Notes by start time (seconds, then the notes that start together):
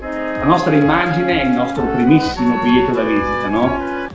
0.00 C4 D#4 G#4 D#5
0.59 C#4 F5
1.74 A3 A4 F#5
2.05 G#3 B4
2.33 F#3 F#4 C#5 A5
2.92 B3 D5 G#5
3.50 C#4 F4 C#5
3.79 B4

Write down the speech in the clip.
la nostra immagine è il nostro primissimo biglietto da visita, no?